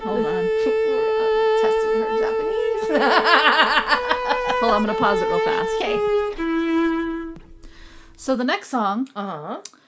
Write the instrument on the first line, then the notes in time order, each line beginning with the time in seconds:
violin
0.00 A4
3.89 B4
4.86 A4
5.84 G#4
6.37 E4